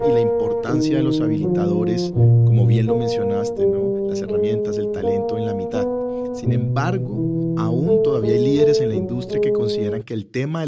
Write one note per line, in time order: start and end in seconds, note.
0.00 0.69 A#3
0.69 1.40 D#3
1.42 2.13 F3
2.14 2.86 A#2
2.87 3.56 A#3
3.56 4.27 G3
4.27 4.98 G#3
5.02 5.72 A#3
5.72 6.44 B3
6.45 7.14 B2
7.14 7.85 E3
7.85 8.20 A3
8.21 8.56 G#3
8.56 8.91 A3
8.93 9.28 F#3
9.28 10.00 G#3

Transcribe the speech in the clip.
Y la importancia de los habilitadores, como bien lo mencionaste, ¿no? Las herramientas, el talento en la mitad. Sin embargo, aún todavía hay líderes en la industria que consideran que el tema de